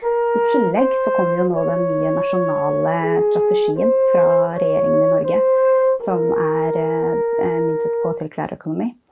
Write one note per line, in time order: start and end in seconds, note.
0.01 0.75 A#4
0.75 1.50 C5
1.52 3.00 C#5
3.00 3.75 G#4
3.75 4.50 C5
4.53 5.24 C#5
5.24 5.99 C5
6.00 8.25 A#4